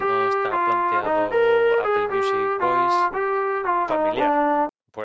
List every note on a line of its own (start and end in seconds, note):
0.00 0.51 G4
0.51 1.03 F4
1.05 1.30 D#4
1.30 1.82 A#4
1.83 2.09 G#4
2.10 2.59 G4
2.59 3.12 F4
3.13 3.65 G4
3.65 3.89 F4
3.89 4.15 D#4
4.18 4.69 D4